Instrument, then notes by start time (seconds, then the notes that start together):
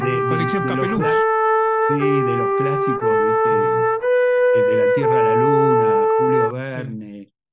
trombone
0.00 G4
1.00 A4
2.00 G4
3.00 A4
4.01 B4
5.01 A4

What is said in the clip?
la colección Capeluz. Sí, de los clásicos, viste, eh, de la Tierra a la Luna, Julio Verne,